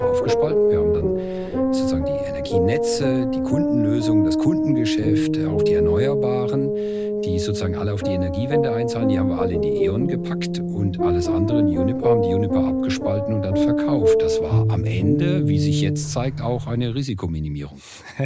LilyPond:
\new Staff \with { instrumentName = "tuba" } { \time 4/4 \tempo 4 = 120 b8 ais8 gis4 fis4 c'4 | cis'4 ais4 c'4 d'4 | dis'2 dis4 gis4~ | gis1 |
cis'4 ais4 c'8. ais16 gis8 g8 | f2 f'8 e'8 d'8 c'8 | ais4 c'4 cis'4 d'4 | a4 a,4 d2 | }